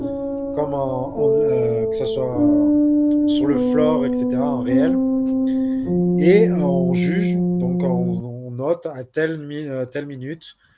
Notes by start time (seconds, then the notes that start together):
0.00 C#4
1.14 A3
2.34 D4
3.51 B3
4.67 C4
5.86 F3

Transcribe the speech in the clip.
que ce soit sur le floor, etc., en réel. Et on juge, donc on, note à telle, telle minute